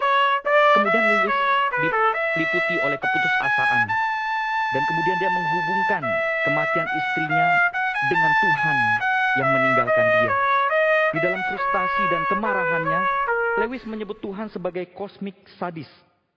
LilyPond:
\new Staff \with { instrumentName = "trumpet" } { \time 4/4 \tempo 4 = 140 cis''4 d''4 e''4 cis''4 | b'8 a'8 e''2 fis''4 | gis''4 a''2.~ | a''2 e''2 |
fis''4 f''4 fis''8 gis''8 a''4 | gis''4 fis''4 e''4 dis''4 | cis''4 dis''4 e''8 fis''8 cis''4~ | cis''4 b'4 cis''4 ais'4 | }